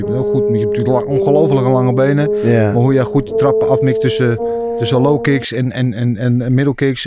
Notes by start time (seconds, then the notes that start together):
0.00 G#3
1.08 G3
2.17 G#3
3.29 A3
4.36 A#3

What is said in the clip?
Je bent heel goed. Je hebt natuurlijk ongelofelijke lange benen. ja. Maar hoe jij goed trappen afmixt tussen, tussen low kicks en, en, en, en, en middle kicks.